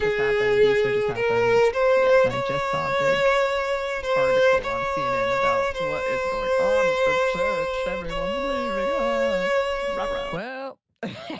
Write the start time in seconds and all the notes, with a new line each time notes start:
0.00 G#4
1.15 A#4
1.73 C5
2.30 C#5
4.02 C5
4.63 C#5
5.74 C5
8.09 C#5